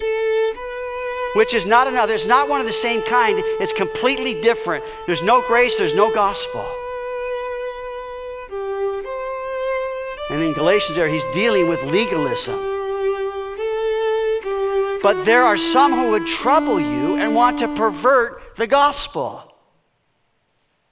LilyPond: \new Staff \with { instrumentName = "violin" } { \time 4/4 \tempo 4 = 106 a'4 b'2 a'4~ | a'1~ | a'4 b'4 a'4 b'4~ | b'2. g'4 |
c''2 d''4. c''8~ | c''4 b'4 g'2 | a'4. g'4 fis'8 e'4~ | e'4 d'2. | }